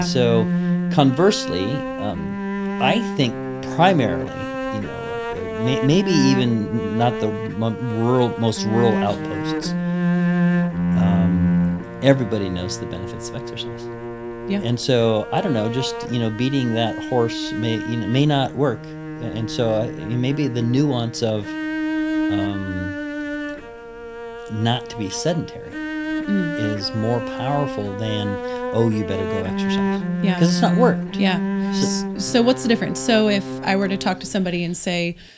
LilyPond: \new Staff \with { instrumentName = "cello" } { \time 4/4 \tempo 4 = 56 f4 c'4 g4 c4 | c'8 ais8 a8 g8 a4 ais4 | g8 dis8 f4 f,4 ais,4~ | ais,2 ais4 dis'4~ |
dis'4 dis2. | dis'4 d'4 ais2 | dis'8 d'8 c'4 b4 a8 g8 | f4 g4 c2 | }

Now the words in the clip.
so, conversely, um, I think primarily, you know, uh, may, maybe even not the rural, most rural outposts. Um, everybody knows the benefits of exercise. Yeah. And so I don't know, just you know, beating that horse may you know may not work, and so uh, maybe the nuance of um, not to be sedentary Mm. is more powerful than oh you better go exercise Yeah. because it's not worked. Yeah. So- So, what's the difference? So if I were to talk to somebody and say,